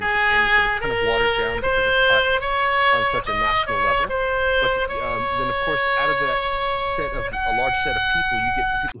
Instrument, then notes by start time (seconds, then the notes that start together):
oboe
0.00 G#4
0.80 A#4
1.62 C5
2.41 C#5
3.26 D#5
3.66 C#5
4.09 C5
4.88 C#5
7.32 F#5